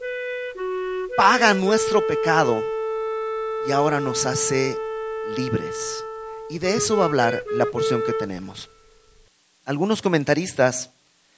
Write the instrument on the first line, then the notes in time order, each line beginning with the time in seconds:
clarinet
0.00 B4
0.55 F#4
1.08 B4
1.63 A4
6.62 G#4
6.88 A4
7.16 B4
7.45 G#4
7.73 A4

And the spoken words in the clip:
paga nuestro pecado y ahora nos hace libres. Y de eso va a hablar la porción que tenemos. Algunos comentaristas